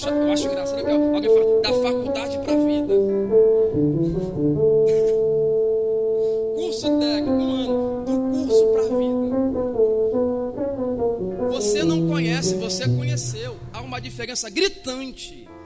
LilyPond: \new Staff \with { instrumentName = "tuba" } { \time 4/4 \tempo 4 = 145 d'4 cis'4 d'4 a4 | b4 cis'4 d'4 g4 | a4 d8 e8 fis8 d8 a4~ | a1~ |
a8 d'4 c'4 b4 c'8~ | c'8 a4 b4 c'8 b8 a8~ | a8 b4 cis'8 b8 ais8 fis8 b8 | gis8 e4. fis4 b,4 | }